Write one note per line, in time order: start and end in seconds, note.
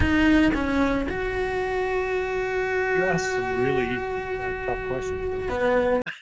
0.00 0.51 D#4
0.54 1.07 C#4
1.09 5.48 F#4
5.48 6.02 B3